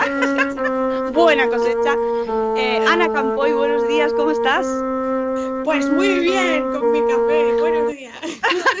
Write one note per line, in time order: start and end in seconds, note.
0.00 0.55 C#4
0.56 1.12 C4
1.14 2.26 A#3
2.26 3.39 A3
3.39 4.52 A#3
4.54 5.66 C4
5.66 6.23 C#4
6.25 6.79 C4
6.79 7.92 A#3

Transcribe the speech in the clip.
Buena cosecha. buena cosecha. Eh, Ana Campoy, buenos días, ¿cómo estás? Pues muy bien, con mi café. Buenos días.